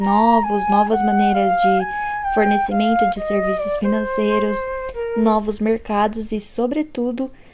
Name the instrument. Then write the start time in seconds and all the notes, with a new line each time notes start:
flute
0.00 A#5
0.43 G#5
0.90 F#5
1.34 F5
1.79 G#5
2.23 G5
2.70 F5
3.16 D#5
3.59 D5
3.83 C5
4.93 A#4